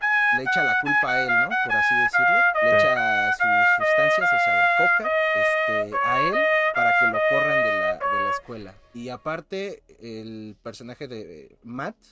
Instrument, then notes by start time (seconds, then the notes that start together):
trumpet
0.00 G#5
0.45 F#5
0.85 G#5
1.07 F#5
1.27 F5
1.50 F#5
1.69 G#5
2.12 F5
2.54 D#5
2.95 F#5
3.39 F5
3.79 D#5
4.20 F5
5.03 D#5
5.91 C#5
6.32 D#5
6.74 F5
7.13 D#5
8.00 C#5